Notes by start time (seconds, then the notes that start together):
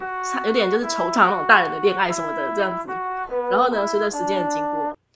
0.00 F#4
0.83 E4
1.23 F#4
2.08 E4
2.87 F#4
3.29 B3
3.73 E4
4.12 D4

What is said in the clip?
唱有点就是惆怅那种大人的恋爱什么的这样子。”然后呢，随着时间的经过，